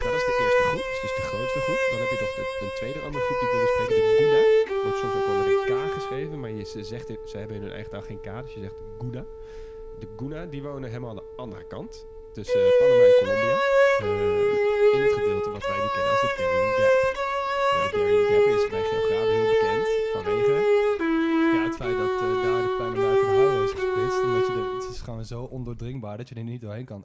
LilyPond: \new Staff \with { instrumentName = "violin" } { \time 4/4 \tempo 4 = 77 b'4 c''2. | b'4 a'4 g'2 | a'1~ | a'1 |
b'4 cis''4 gis'2 | cis''4 c''4 cis''4 gis'4 | a'2 gis'4 e'4 | fis'4. g'4 fis'4. | }